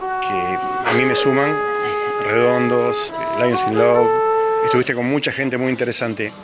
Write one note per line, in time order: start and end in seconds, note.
0.00 0.87 F#4
0.89 3.07 G#4
3.08 3.51 E4
3.51 3.73 F#4
3.73 3.94 G#4
3.94 4.80 A4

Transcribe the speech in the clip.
que a mí me suman, Redondos, eh, Lions in Love, estuviste con mucha gente muy interesante.